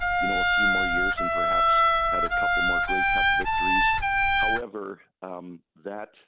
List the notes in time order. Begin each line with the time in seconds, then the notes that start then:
0.00 F5
1.16 E5
2.29 F5
2.87 G5
3.44 A5
4.01 G5